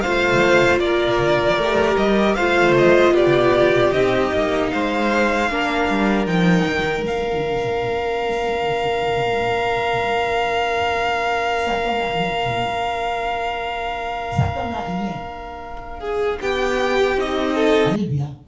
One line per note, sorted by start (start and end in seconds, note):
0.00 1.61 F4
0.00 0.80 C5
0.00 0.78 F5
0.06 0.79 A3
0.79 1.56 A#3
0.79 2.35 A#4
0.79 1.96 D5
1.56 1.95 A3
1.56 2.38 G4
1.96 2.35 G3
1.96 2.34 D#5
2.34 3.11 A3
2.34 3.93 F4
2.34 3.13 C5
2.34 2.73 F5
2.77 3.15 D#5
3.11 3.89 B3
3.11 4.69 G4
3.11 3.92 D5
3.92 4.31 C4
3.92 5.49 D#4
3.92 4.70 D#5
4.33 4.72 A#3
4.70 5.49 G#3
4.70 5.51 C5
4.70 6.26 F5
5.49 5.88 A#3
5.49 6.27 D4
5.49 16.00 A#4
5.89 6.26 G3
6.26 6.65 F3
6.26 7.02 D#4
6.26 7.04 G5
6.66 7.02 D#3
7.02 16.37 A#3
7.02 17.15 D4
7.02 16.41 F5
16.00 16.38 G#4
16.41 17.16 B3
16.41 17.55 G4
16.41 17.19 G5
17.16 17.94 C4
17.16 17.95 D#4
17.16 17.96 D#5
17.55 17.94 A4